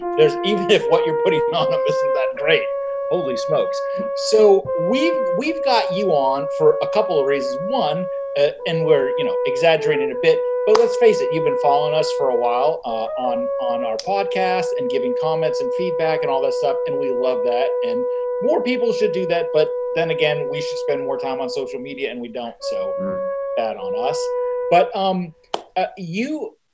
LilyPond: \new Staff \with { instrumentName = "horn" } { \time 4/4 \tempo 4 = 77 f'4 ais'4 c''4 cis''4~ | cis''2 c''4 cis''4~ | cis''2. b'4~ | b'8 a'8 b'2.~ |
b'8 cis''16 dis''16 cis''4 b'2~ | b'1~ | b'1~ | b'4 cis''4. b'4. | }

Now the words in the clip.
there's even if what you're putting on them isn't that great. Holy smokes! So we've we've got you on for a couple of reasons. One, uh, and we're you know exaggerating a bit, but let's face it, you've been following us for a while uh, on on our podcast and giving comments and feedback and all that stuff, and we love that. And more people should do that, but then again, we should spend more time on social media and we don't. So mm. bad on us. But um, uh, you,